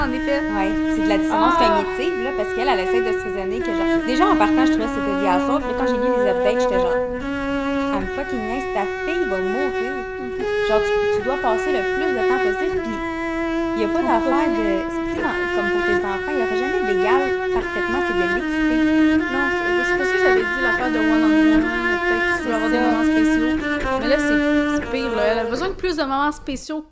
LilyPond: \new Staff \with { instrumentName = "cello" } { \time 4/4 \tempo 4 = 75 dis'2 fis'2~ | fis'8 e'8 dis'4 cis'4 b4~ | b4 cis'4 fis'2~ | fis'4 gis'4 fis'2 |
e'2. f'4 | fis'2 f'4 dis'4 | f'4 fis'8 f'8 dis'4 f'4 | dis'4. d'16 c'16 d'4 ais4 | }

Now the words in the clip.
en effet. Ouais, c'est de la dissonance Ah! cognitive, là, parce qu'elle, elle essaie de se raisonner que, genre. Déjà, en partant, je trouvais que c'était dit à ça, puis là, quand j'ai lu les updates, j'étais genre. I'm fucking nice, ta fille va mourir. Mhm. Genre, tu, tu dois passer le plus de temps possible, puis il n'y a pas d'affaire de. Tu sais, comme pour tes enfants, il n'y aura jamais d'égal parfaitement, c'est de l'équité. Non, c'est pour ça que j'avais dit l'affaire de one-on-one. Peut-être tu veux avoir des moments spéciaux. Mais là, c'est pire, là. Elle a besoin de plus de moments spéciaux